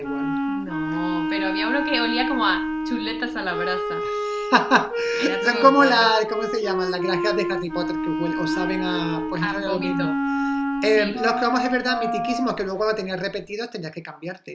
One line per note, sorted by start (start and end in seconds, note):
0.00 0.66 C#4
0.66 3.45 D#4
3.49 4.88 G#4
4.89 6.24 A#4
6.24 6.59 G#4
6.61 6.95 F#4
6.95 7.65 F4
7.66 9.75 D#4
9.75 11.11 C#4
11.11 11.81 B3
11.83 12.53 A#3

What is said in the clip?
igual. No, pero había uno que olía como a chuletas a la brasa. Son como las, ¿cómo se llaman? Las gracias de Harry Potter que huelen o saben a... Pues a eso es lo mismo. Eh, Sí. Los cromos es verdad mitiquísimos que luego cuando tenías repetidos tenías que cambiarte.